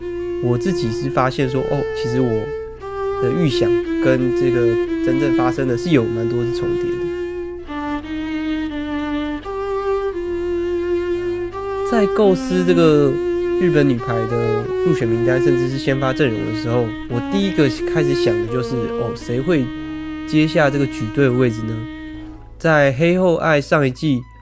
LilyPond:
\new Staff \with { instrumentName = "viola" } { \time 4/4 \tempo 4 = 86 f'2 a'2 | g'4 f'8 e'8 f'4 e'4 | f'2. d'8 dis'8~ | dis'8 d'4 g'4 f'4.~ |
f'8 g'4 c'4 f'4. | g'8 gis'8 fis'8 f'4 dis'4.~ | dis'8 cis'8 dis'8 f'4 ais4 dis'8~ | dis'1 | }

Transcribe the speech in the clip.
我自己是发现说，哦，其实我的预想跟这个。真正发生的是有蛮多是重叠的。在构思这个日本女排的入选名单，甚至是先发阵容的时候，我第一个开始想的就是：哦，谁会接下这个举队的位置呢？在黑后爱上一季